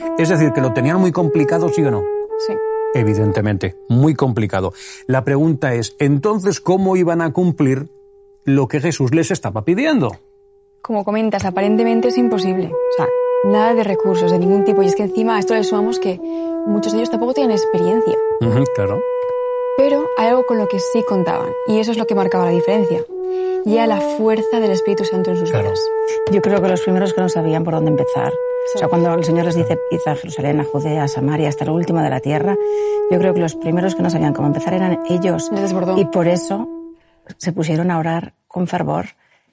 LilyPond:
\new Staff \with { instrumentName = "horn" } { \time 4/4 \tempo 4 = 52 e'4 gis'4 a'4 g'4~ | g'1~ | g'2 fis'4 b'4 | a'8 g'8 fis'4 e'4 a'4 |
b'2. ais'4 | fis'8 d'8 a'2. | b'2~ b'16 a'4.~ a'16 | gis'4 e'2. | }